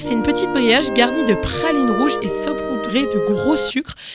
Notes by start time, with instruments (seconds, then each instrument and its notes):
0.00 horn A#3 F4, tuba D4, oboe A#4
0.75 tuba C4, horn D#4 G4, oboe C5
1.13 horn A4
1.48 tuba A#3, horn F4 A#4, oboe D5
1.89 tuba G#3
2.21 tuba G3, horn D#4, oboe D#5
2.97 tuba G#3, horn G#4 C5
3.35 oboe F5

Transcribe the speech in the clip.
C'est une petite brioche garnie de pralines rouges et saupoudrée de gros sucre,